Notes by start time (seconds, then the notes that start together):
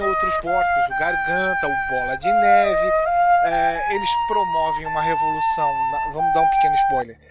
0.00 D#5
0.45 F5
0.89 G5
2.22 F5
2.63 D#5
3.05 F5
3.50 G5
3.73 G#5
3.92 A#5
4.83 A5
6.16 G5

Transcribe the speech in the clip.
outros porcos, o Garganta, o Bola de Neve é, eles promovem uma revolução. Na, vamos dar um pequeno spoiler.